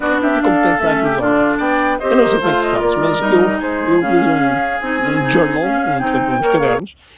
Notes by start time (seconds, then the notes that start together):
0.00 B3 D4 F#4 D5
0.22 G4 E5
0.41 D4 A4 F5
0.79 A3 C#4 E5
1.03 G4
1.18 D3 D4 F4 D5
1.57 B3 D5 G5
1.99 C4 G4 C5 D#5
2.23 A#3
2.40 A3 F4 F5
2.62 D#5
2.78 A#3 A#4 D5
2.98 G#3
3.18 G3 D#4 D#5
3.59 G#3 G#4 C5
4.00 C#3 C#4 F5
4.39 C#4
4.79 C4 D#4 G#5
5.00 C#4
5.21 D#4
5.60 C#4 F5
5.98 C4 D#4 G5
6.39 A#3 A#4 C#5
6.58 G#4 F5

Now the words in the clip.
O que é que quer dizer como pensares individualmente? Eu não sei como é que tu fazes, mas eu, eu utilizo um, um journal, um, portanto uns cadernos,